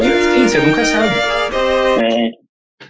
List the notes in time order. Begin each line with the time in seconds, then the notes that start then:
0.00 D4 F4 A#4 F5
0.51 D#4 G5
0.76 A#4 D#5
0.99 A#3 D5 F5
1.28 G#4
1.51 C4 G4 C5 D#5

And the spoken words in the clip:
sim, você nunca sabe. É, é